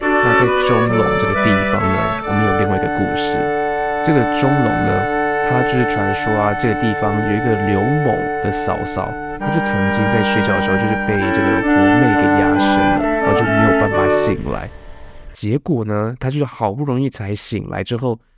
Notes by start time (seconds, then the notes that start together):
0.00 D4 F#4 A4 D5
0.24 C#4
0.45 B3 B4
0.65 C#5
0.87 F#3 A4 D5
1.33 G3 B4 E5
1.78 A3 A4 C#5
2.22 D3 D5 F#5
2.68 D4 A4
9.39 G3 A#4 G5
11.18 C#4 E4 A4
11.61 D4 F#5
12.12 D3
12.54 G3 B4 G5
12.98 A3 A4 E5
13.20 C#4 D5
13.33 B3
13.42 C#4 E5
13.90 D3 F#4 D5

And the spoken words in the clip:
那在中龙这个地方呢，我们有另外一个故事。这个钟龙呢，它就是传说啊，这个地方有一个刘某的嫂嫂，她就曾经在睡觉的时候，就是被这个狐媚给压身了，然后就没有办法醒来。结果呢，她就是好不容易才醒来之后，